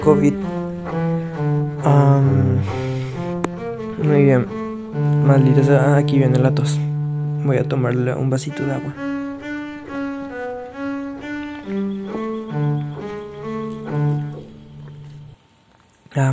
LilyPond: \new Staff \with { instrumentName = "double bass" } { \time 4/4 \tempo 4 = 134 g4 f4 e4 d4 | c4 g,4 c4 f4 | ais8 a8 g4 a4 d4~ | d1~ |
d2. d'4 | cis'4 d'4 cis'4 b4 | cis'4 d'4 g4 a4 | d4 gis4 a4 d4 | }